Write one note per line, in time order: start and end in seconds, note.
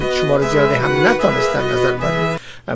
0.00 0.39 B3
0.00 0.39 F#4
0.00 2.38 B4
0.00 0.40 D#5
0.40 0.79 G#3
0.40 0.78 G#4
0.40 0.82 E5
0.78 1.19 D#3
0.78 1.18 F#4
0.78 1.19 F#5
1.18 1.38 G#3
1.18 1.58 G#4
1.18 1.57 E5
1.38 1.58 A#3
1.57 2.01 B3
1.57 1.98 F#4
1.57 1.97 D#5
1.98 2.38 E3
1.98 2.38 G#4
1.98 2.38 E5